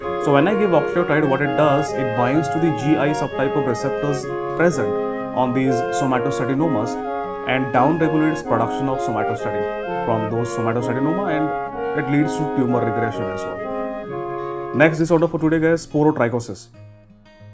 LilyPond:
<<
  \new Staff \with { instrumentName = "flute" } { \time 4/4 \tempo 4 = 128 cis''2. f''4 | dis''4 f''8 fis''16 gis''16 fis''8 f''8 dis''4~ | dis''4 cis''4 dis''2 | f''4 cis''4 dis''8 f''16 fis''16 f''8 cis''8 |
gis''2 fis''4 f''4 | dis''4 f''8 dis''8 cis''4 dis''4 | f''4 fis''2 f''4 | dis''2 cis''2 | }
  \new Staff \with { instrumentName = "clarinet" } { \time 4/4 gis'4 ais'4. c''8 cis''4 | c''4 cis''2. | c''4 gis'2. | c''4 ais'4 gis'2~ |
gis'4 cis''4 gis'4. ais'8 | c''2 ais'4 gis'4~ | gis'4 ais'4 gis'2 | ais'4 gis'2. | }
  \new Staff \with { instrumentName = "saxophone" } { \time 4/4 f'2 fis'4 gis'4~ | gis'2~ gis'8 ais'8 gis'4~ | gis'8 fis'8 f'4 c'2 | f'2 dis'4 cis'4~ |
cis'8 dis'8 f'4 dis'4 f'8 g'8 | gis'4 a'4 f'4 dis'4 | cis'2 dis'4 cis'4~ | cis'4 c'4 f'2 | }
  \new Staff \with { instrumentName = "tuba" } { \time 4/4 cis'8 b8 ais8 gis8 fis8 f8 dis8 cis8 | gis4 cis8 dis8 f8 fis8 gis4~ | gis4 cis4 gis2 | a4 ais4 c'4 cis'4~ |
cis'8 c'8 ais4 c'4 cis'4 | gis4 f4 ais4 c'4 | cis'4 ais4 c'4 cis'4 | fis4 gis4 cis2 | }
>>